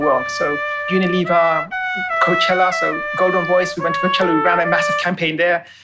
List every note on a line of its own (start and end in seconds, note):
0.00 1.24 D5
1.24 1.66 E5
1.70 2.09 F#5
2.09 2.51 E5
2.51 2.71 F#5
2.71 2.92 E5
2.92 3.76 D5
3.79 4.20 C#5
4.20 4.62 A4
4.63 5.02 D5